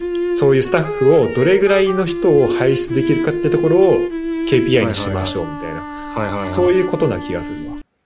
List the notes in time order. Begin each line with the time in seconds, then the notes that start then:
0.00 F4
0.63 F#4
0.83 G#4
1.22 A#4
1.65 G#4
1.85 G4
2.05 F4
2.88 E4
3.28 F4
4.10 E4
4.95 D4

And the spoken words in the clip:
そういうスタッフをどれぐらいの人を輩出できるかってところを KPI にしましょうみたいな、はいはいはい。そういうことな気がするわ。